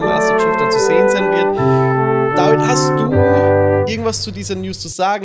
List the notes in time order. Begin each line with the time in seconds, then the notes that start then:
0.00 F#3 A3 A4 D5
0.38 C5
0.74 G3 B4
0.81 B3
1.15 D4 G4
1.55 C3 E4 A4
1.94 A3
2.31 D3 D4 F#4
2.71 C4
3.09 G2 B3 D4 G4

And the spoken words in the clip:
Master Chief dann zu sehen sein wird. David, hast du irgendwas zu dieser News zu sagen?